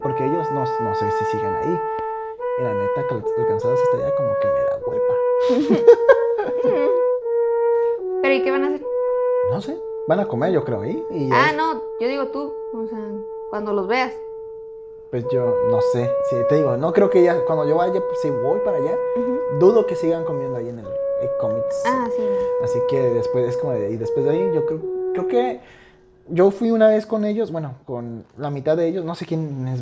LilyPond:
\new Staff \with { instrumentName = "horn" } { \time 4/4 \tempo 4 = 75 a'2. b'4 | a'8 b'8 cis''4 b'4 ais'4 | b'4 ais'4 fis'4 b'4 | a'1~ |
a'2. b'4 | cis''4 b'2.~ | b'2 cis''4. b'8~ | b'2 ais'4 fis'4 | }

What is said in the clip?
Porque ellos no, no sé si sigan ahí. Y la neta, cal- alcanzados hasta allá, como que me da huepa. Pero ¿y qué van a hacer? No sé. Van a comer, yo creo, ahí. Y Ah, es- no, yo digo tú. O sea, cuando los veas. pues yo no sé. Sí, te digo, no creo que ya, cuando yo vaya, pues si voy para allá, dudo que sigan comiendo ahí en el eh, Comics. Ah, sí, no. Así que después es como de, y después de ahí yo creo, creo que yo fui una vez con ellos, bueno, con la mitad de ellos, no sé quiénes